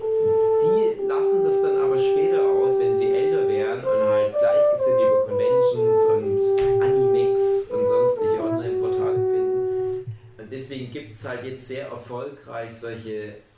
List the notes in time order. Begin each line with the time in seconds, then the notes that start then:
0.00 A4
0.97 G4
3.83 C5
4.32 D5
4.79 C5
5.28 B4
5.75 A4
6.21 G4
7.69 B4
8.16 A4
8.39 E4
8.62 F#4